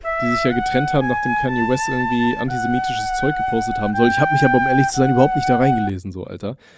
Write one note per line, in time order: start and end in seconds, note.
0.03 0.49 E5
0.49 0.99 F#5
0.99 1.46 G#5
1.46 2.45 A5
2.47 3.93 F#5
3.93 4.91 G5
4.91 5.89 F#5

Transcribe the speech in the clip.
die sich ja getrennt haben, nachdem Kanye West irgendwie antisemitisches Zeug gepostet haben soll. Ich habe mich aber, um ehrlich zu sein, überhaupt nicht da reingelesen, so, Alter.